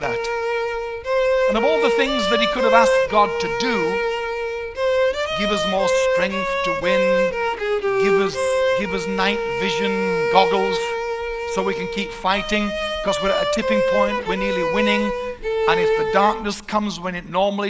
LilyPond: \new Staff \with { instrumentName = "violin" } { \time 4/4 \tempo 4 = 117 ais'2 c''4 ais'4 | d''4 c''4 ais'2~ | ais'4~ ais'16 c''8. d''16 dis''4 c''8.~ | c''16 cis''4 c''4 ais'8 gis'8 g'8.~ |
g'16 c''4 ais'2~ ais'8.~ | ais'1 | dis''4. d''4 c''4 b'16 a'16 | b'2 a'2 | }